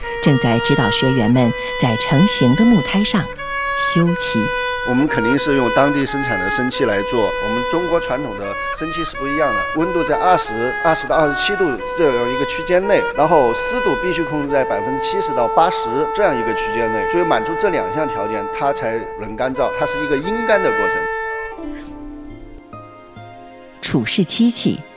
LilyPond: \new Staff \with { instrumentName = "oboe" } { \time 4/4 \tempo 4 = 89 ais'2 b'2~ | b'4 cis''4 b'4. ais'8 | b'4 gis'4 b'2~ | b'8 cis''8 dis''8 cis''4 b'8 a'8 gis'8~ |
gis'8 fis'4 b'4. ais'8 b'8~ | b'4. a'2~ a'8~ | a'1~ | a'4 b'4 a'2 | }